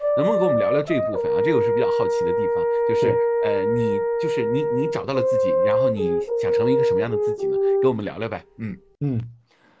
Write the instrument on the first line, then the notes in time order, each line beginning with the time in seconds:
horn
0.00 D5
0.87 D#5
1.14 A#4
5.11 C5
5.96 G#4
6.27 A#4
7.09 G#4
7.38 G4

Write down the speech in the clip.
能不能跟我们聊聊这一部分啊？这个是比较好奇的地方，就是呃，你就是你你找到了自己，然后你想成为一个什么样的自己呢？跟我们聊聊呗。嗯嗯，